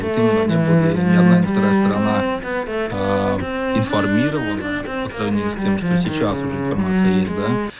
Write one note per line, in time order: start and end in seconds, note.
0.01 0.48 A3
0.48 0.95 E3
0.95 1.43 F3
1.45 1.93 G3
1.93 2.41 C4
2.42 2.66 B3
2.67 2.90 A3
2.90 3.38 B3
3.40 3.87 C4
3.87 4.34 D4
4.34 4.59 D#4
4.60 4.85 D4
4.86 5.10 C4
5.10 5.32 A#3
5.32 5.56 G#3
5.57 5.81 G3
5.81 6.05 F3
6.07 6.29 D#3
6.29 6.76 C#3
6.76 7.25 F#3
7.27 7.70 G#3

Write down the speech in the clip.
вот именно не были ни одна, ни вторая сторона э, информирована по сравнению с тем, что сейчас уже информация есть, да,